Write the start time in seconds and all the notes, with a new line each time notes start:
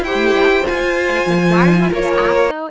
0.00 E4 G4 C5 G5
0.63 F4 G#5
1.26 F3
1.89 A#3 A#4 C#5